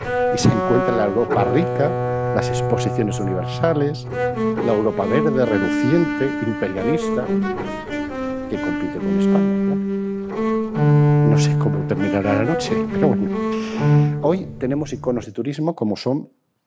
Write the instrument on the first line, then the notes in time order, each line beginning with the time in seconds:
double bass
0.04 B3
0.43 F#3
1.34 B2
4.12 B3
4.35 A3
4.60 G#3
5.02 A3
5.43 D4
6.79 A#3
7.00 A3
7.26 G3
7.42 F#4
7.59 G3 D#4
7.89 D4
8.09 C4
8.53 D4
8.98 G3
10.35 A3
10.76 D3
11.99 D4
12.22 C#4
12.43 B3
12.68 A3
12.89 G3
13.33 A3
13.79 D3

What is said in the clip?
y se encuentra en la Europa rica, las exposiciones universales, la Europa verde, reluciente, imperialista, que compite con España, claro. No sé cómo terminará la noche, pero bueno. Hoy tenemos iconos de turismo como son